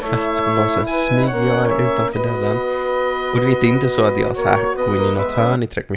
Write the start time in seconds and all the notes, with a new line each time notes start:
0.00 A3 E4 C#5 E5
0.86 E4 B4 G#5
1.09 D#4
1.26 A#3 C#4 C#5 F#5
1.69 E5
2.12 B3 F#4 B4 D#5
4.34 A#3 C#5
4.74 B3 B4 D#5
4.97 A#3
5.15 G#3 B3 E5
5.37 C#4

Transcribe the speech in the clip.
Så bara så smyger jag utanför dörren. Och du vet, det är inte så att jag så här går in i något hörn i trädgården.